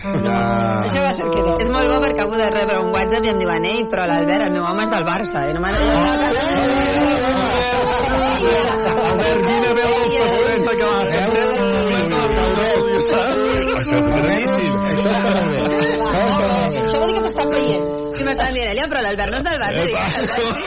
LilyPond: \new Staff \with { instrumentName = "bassoon" } { \time 4/4 \tempo 4 = 104 g4. fis8 e4 d4 | a2. d'4 | e'4 f'4 d'4 cis'4 | d'8 c'8 b4 c'8 ais8 a4 |
ais2.~ ais8 a8 | g4 a4 ais4 c'4 | d'4 g2 d4 | g4 a4 d2 | }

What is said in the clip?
ja... Això va ser que no. És molt bo perquè acabo de rebre un WhatsApp i em diuen ei, però l'Albert, el meu home és del Barça. I no m'ha... Albert, vine a veure els pastorets de Calàfia. Això és gravíssim. això està molt bé això Molt està bé. molt bé Això vol dir que t'estan veient. I m'estan dient, ella, però l'Albert no és del Barça.